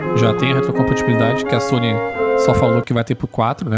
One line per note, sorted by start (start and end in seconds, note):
0.00 0.73 F3
0.00 0.36 C4
0.00 0.71 G#4
0.00 1.79 G#4
0.37 0.73 C#4
0.73 1.43 C4
0.73 1.42 D#4
0.73 1.44 D#5
1.42 2.13 C#4
1.42 2.14 C#4
1.42 2.84 F5
1.79 2.14 A#4
2.14 2.84 A3
2.14 2.84 C4
2.14 2.84 C5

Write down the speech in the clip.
Já tem a retrocompatibilidade, que a Sony só falou que vai ter pro 4, né?